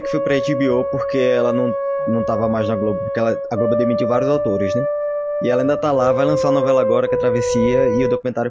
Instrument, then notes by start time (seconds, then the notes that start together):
horn
0.00 C#5
3.55 D5
5.91 C5
7.05 B4